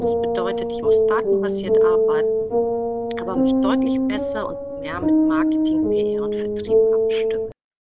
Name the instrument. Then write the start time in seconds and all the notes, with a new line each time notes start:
tuba
0.00 A#3
0.83 A3
1.24 G3
1.66 A3
2.50 A#3
3.34 C4
4.14 C#4
5.01 D#4
5.83 G#3
6.67 A3